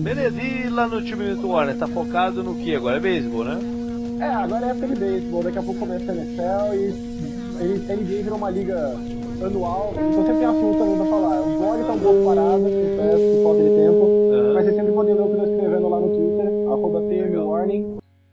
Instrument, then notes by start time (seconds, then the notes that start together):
tuba
0.00 A#3
9.96 D#4
12.02 G3
12.98 G#3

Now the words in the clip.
Beleza, e lá no time do Warner, tá focado no que agora? É beisebol, né? É, agora é época de beisebol, daqui a pouco começa a NFL e a NBA virou uma liga anual, então sempre tem assunto também pra falar. O blog tá um pouco parado, confesso, por falta de tempo, mas vocês sempre podem ler o que eu tô escrevendo lá no Twitter, arroba TMWarning,